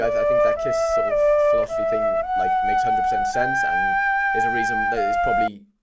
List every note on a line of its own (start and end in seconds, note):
0.00 0.55 D5
0.55 1.10 E5
1.10 1.65 D5
1.67 2.22 E5
2.22 3.32 F#5
3.32 4.95 G5
4.95 5.48 F5